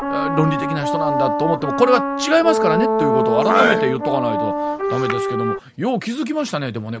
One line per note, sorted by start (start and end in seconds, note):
0.00 0.80 C#4
0.80 1.59 D4
1.59 2.39 C#4
2.40 3.99 A3
3.99 4.79 D4
4.79 5.59 G4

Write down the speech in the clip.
論理的な人なんだと思ってもこれは違いますからねということを改めて言っとかないとダメですけども、はい、よう気づきましたねでもね。